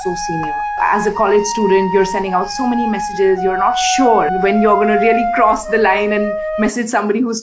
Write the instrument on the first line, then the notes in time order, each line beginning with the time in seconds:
flute
0.00 G#5
1.13 A#5
2.24 G#5
3.35 F#5
4.45 F5
5.61 D#5